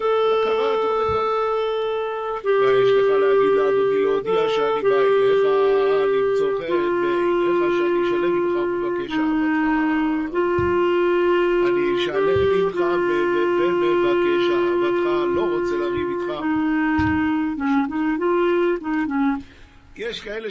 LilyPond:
\new Staff \with { instrumentName = "clarinet" } { \time 4/4 \tempo 4 = 99 a'1 | g'2. a'4 | g'2. f'4~ | f'2. dis'4~ |
dis'4 f'2. | g'4 f'2.~ | f'2. dis'4~ | dis'4 cis'8 dis'8 f'4 dis'8 cis'8 | }